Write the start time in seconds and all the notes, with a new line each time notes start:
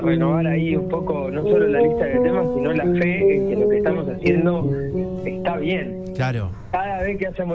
0.00 E3
0.69 F#3
1.42 G#3
1.74 A#3
2.11 B3
2.82 F3
3.19 G3
3.54 G#3
3.85 F#3
4.23 F3
4.61 C#3
4.92 F#3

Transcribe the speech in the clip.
renovar ahí un poco, no solo la lista de temas, sino la fe en que lo que estamos haciendo está bien. Claro. Cada vez que hacemos